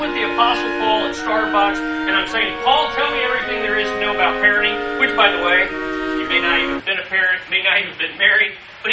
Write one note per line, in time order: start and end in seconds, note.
0.00 1.14 D4
0.00 1.16 F4
0.00 2.28 A#4
0.00 1.13 G#5
1.14 2.28 D#4
1.14 2.58 D#4
1.14 1.70 F#5
1.70 2.26 F5
2.26 3.42 A#3
2.26 3.41 C#5
2.26 4.52 F#5
2.59 3.44 A#4
3.41 4.53 C4
3.41 5.69 G#4
3.41 4.54 D#5
4.53 5.67 D4
4.53 6.80 A#4
4.53 5.68 F5
5.68 6.24 D#4
5.68 6.26 F#4
5.68 6.80 D#5
6.26 6.80 C#4
6.26 6.80 F4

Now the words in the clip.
with the Apostle Paul at Starbucks, and I'm saying, Paul, tell me everything there is to know about parenting, which, by the way, he may not even have been a parent, may not even have been married, but